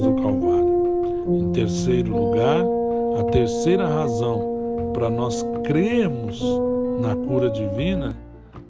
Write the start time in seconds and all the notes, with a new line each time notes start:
0.00 C4
0.41 F4
1.25 F3
2.11 A#3
6.40 B3
7.25 C#4